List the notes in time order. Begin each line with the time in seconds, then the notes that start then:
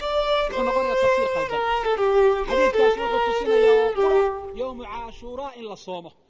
0.00 D5
0.51 C5
1.48 A#4
1.84 A4
1.97 G4
2.48 C5
2.73 A4
2.97 A#4
3.45 A4
3.94 G4